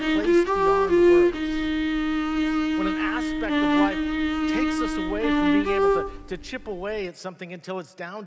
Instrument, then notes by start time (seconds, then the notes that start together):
viola
0.00 D#4
0.25 F4
0.46 G4
0.88 F4
1.33 D#4
3.48 D4
3.89 D#4
5.22 D4
5.64 G4